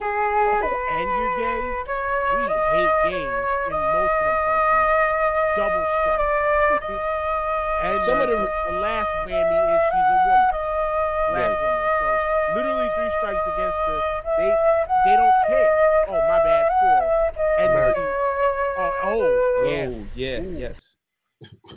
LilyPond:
\new Staff \with { instrumentName = "flute" } { \time 4/4 \tempo 4 = 97 gis'4 b'2 cis''4 | dis''4 cis''4 dis''2~ | dis''2 d''4 dis''4~ | dis''2. e''4 |
fis''4 dis''2.~ | dis''2. e''4 | fis''4 dis''4 e''4 fis''8 e''8 | dis''4 cis''2 b'4 | }